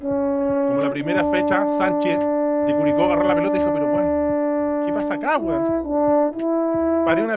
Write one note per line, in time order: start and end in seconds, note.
0.00 0.97 C#4
0.98 5.34 D4
5.36 5.84 E4
5.84 6.32 D4
6.32 7.28 E4